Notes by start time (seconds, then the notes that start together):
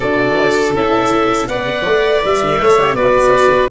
0.00 D4 F#4 A4 D5
0.75 C#4 E4 E5
1.47 B3 B4 D5 F#5
1.85 A3
2.24 G3 E5
2.60 A3 A4 C#5
2.79 G4
2.95 B3 F#4 B4 D5